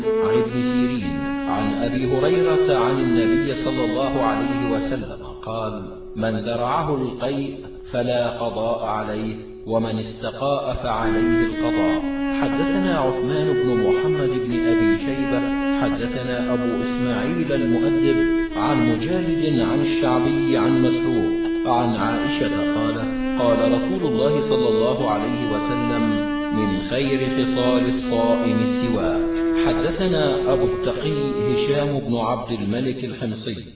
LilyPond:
\new Staff \with { instrumentName = "viola" } { \time 4/4 \tempo 4 = 60 a8 b8 cis'4 fis'4 e'8 dis'8 | cis'4 fis'2.~ | fis'2. e'8 dis'8 | cis'4 fis'4. e'8 cis'4 |
b4. e'4 dis'8 e'4~ | e'2 d'4 c'4 | a4 d'2 c'4 | b4 e4 fis4 gis4 | }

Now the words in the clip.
عن ابن سيرين عن أبي هريرة عن النبي صلى الله عليه وسلم قال من ذرعه القيء فلا قضاء عليه ومن استقاء فعليه القضاء. حدثنا عثمان بن محمد بن أبي شيبة حدثنا أبو إسماعيل المؤدب عن مجالد عن الشعبي عن مسروق عن عائشة قالت قال رسول الله صلى الله عليه وسلم من خير خصال الصائم السواك. حدثنا أبو التقي هشام بن عبد الملك الحمصي.